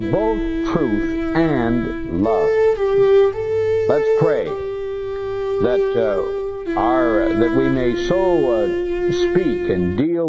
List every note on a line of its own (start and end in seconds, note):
0.01 2.23 E4
2.23 2.76 A4
2.76 3.31 G4
3.33 4.44 A4
4.45 6.66 G4
6.66 7.77 E4
7.77 9.99 F4